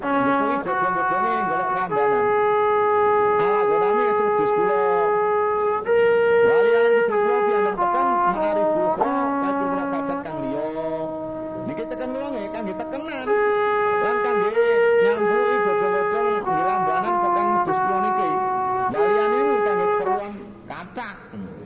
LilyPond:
\new Staff \with { instrumentName = "trombone" } { \time 4/4 \tempo 4 = 95 cis'4 fis'2 gis'4~ | gis'1~ | gis'4~ gis'16 ais'2 gis'8.~ | gis'16 f'4 dis'4 cis'4.~ cis'16~ |
cis'16 dis'2.~ dis'8.~ | dis'4 gis'2 ais'4 | gis'2 fis'4 f'4 | fis'2 gis'4.~ gis'16 fis'16 | }